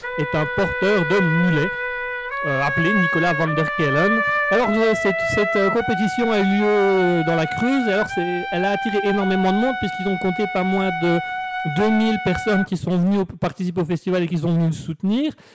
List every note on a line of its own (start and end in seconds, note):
0.03 2.30 B4
2.30 3.46 C#5
3.46 4.62 D5
4.62 5.77 E5
5.78 8.09 F#5
8.09 9.20 G5
9.20 12.66 F#5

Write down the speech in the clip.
est un porteur de mulet. Euh, appelé Nicolas van der Kellen. Alors euh, cette, cette euh, compétition a eu lieu euh, dans la Creuse et alors elle a attiré énormément de monde puisqu'ils ont compté pas moins de 2000 personnes qui sont venues participer au festival et qui sont venues le soutenir,